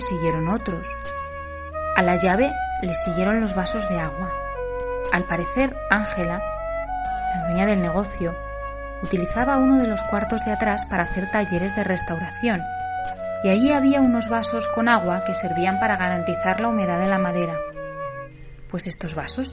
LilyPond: \new Staff \with { instrumentName = "flute" } { \time 4/4 \tempo 4 = 105 b'4 cis''2 dis''8 e''8 | fis''4 e''4 dis''4 cis''4 | b'4 cis''4 dis''4. e''8 | fis''4 e''8 dis''8 cis''2 |
dis''4 e''4 fis''4 gis''4~ | gis''2 fis''4 e''4~ | e''4 d''4 e''4 fis''4 | e''4 d''2 cis''4 | }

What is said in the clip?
siguieron otros. A la llave le siguieron los vasos de agua. Al parecer, Ángela, la dueña del negocio, utilizaba uno de los cuartos de atrás para hacer talleres de restauración, y allí había unos vasos con agua que servían para garantizar la humedad de la madera, pues estos vasos